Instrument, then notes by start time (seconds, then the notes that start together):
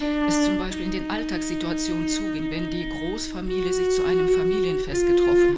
viola
0.00 D4
0.70 D#4
3.47 F#4
4.92 F4